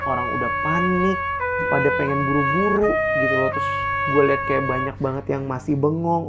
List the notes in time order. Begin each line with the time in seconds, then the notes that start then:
0.00 C#5
1.40 B4
2.07 C#5
2.82 D#5
3.51 C#5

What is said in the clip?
Orang udah panik pada pengen buru-buru gitu loh. Terus gue lihat kayak banyak banget yang masih bengong